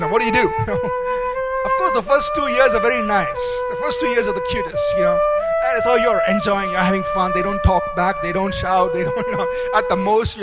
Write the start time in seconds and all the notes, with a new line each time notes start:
0.00 A4
0.68 B4
1.33 C5
2.05 D5
3.34 B4
4.72 D5
5.39 E5
6.39 D5
8.43 C#5
8.76 B4